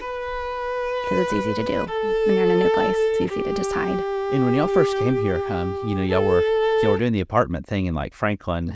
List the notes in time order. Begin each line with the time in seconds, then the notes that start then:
0.00 B4
1.87 A4
3.29 G4
6.08 A4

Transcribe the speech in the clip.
because it's easy to do Mm. when you're in a new place. It's easy to just hide. And when y'all first came here, um, you know, y'all were y'all were doing the apartment thing in like Franklin.